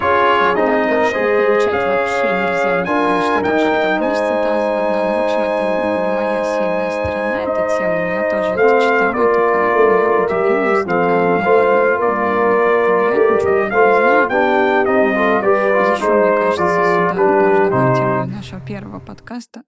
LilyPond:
<<
  \new Staff \with { instrumentName = "trumpet" } { \time 4/4 \tempo 4 = 105 cis''4 dis''2 f''4~ | f''4 gis''4 g''4 gis''4~ | gis''1~ | gis''4 dis''2 f''4 |
d''2 e''4 f''4~ | f''4 d''2~ d''8 dis''8 | f''4 g''4 dis''4 d''4 | c''4 d''4 b'4 c''4 | }
  \new Staff \with { instrumentName = "horn" } { \time 4/4 gis'4. ais'8 c''4 cis''4~ | cis''4 ais'2 c''4~ | c''1~ | c''1 |
ais'2. a'4 | c''4 ais'2. | c''4 g'4. a'8 b'4 | c''4 gis'4 g'2 | }
  \new Staff \with { instrumentName = "trombone" } { \time 4/4 f'4 dis'4 gis'2~ | gis'4 f'4 dis'2~ | dis'1~ | dis'2. c'4 |
f'2 g'4 c'4 | f'2. g'4 | f'4 d'4 dis'8 f'8 g'8 f'8 | dis'4 f'4 d'4 dis'4 | }
  \new Staff \with { instrumentName = "tuba" } { \time 4/4 cis'4 c'4 gis4 cis'4~ | cis'4 d'4 dis'4 gis4~ | gis1~ | gis2. a4 |
ais4 a4 g4 f4 | a4 ais2 a8 g8 | a4 b4 c'4 g4 | gis4 f4 g4 c4 | }
>>